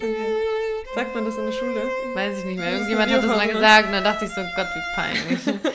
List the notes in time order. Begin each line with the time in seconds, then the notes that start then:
0.00 A4
0.85 C5
2.56 F5
3.43 E5
4.29 F5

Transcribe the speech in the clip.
Okay. Sagt man das in der Schule? Weiß ich nicht mehr. Irgendjemand hat das mal gesagt und dann dachte ich so, Gott, wie peinlich.